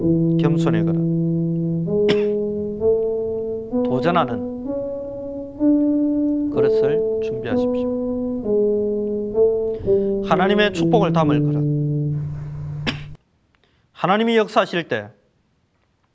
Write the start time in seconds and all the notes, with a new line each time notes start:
0.00 E3
1.86 G#3
2.79 A3
3.71 B3
4.64 C#4
5.58 D4
6.54 A3
7.50 B3
8.43 G#3
9.34 A3
9.85 G3
10.30 F#3
10.75 E3
11.21 D3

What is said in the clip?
겸손의 그릇. 도전하는 그릇을 준비하십시오. 하나님의 축복을 담을 그릇. 하나님이 역사하실 때